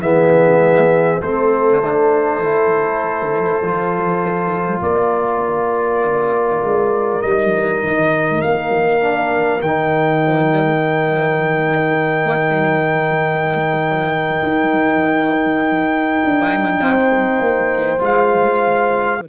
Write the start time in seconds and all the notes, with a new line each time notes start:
0.00 E3 B3 G#4 E5
1.21 A3 C4 A4 C5
1.83 D4
2.42 E4
3.61 F3 F4
4.81 A#3 A#4 D5
6.62 G#3
7.21 G3 D#4 D#5
7.83 D#3
8.41 A#3 F5
9.00 D4
9.61 D#3 D#4 G5
14.43 D#4
16.23 D4
16.80 C4 C5
17.40 A#3
17.98 G#3 F4 F5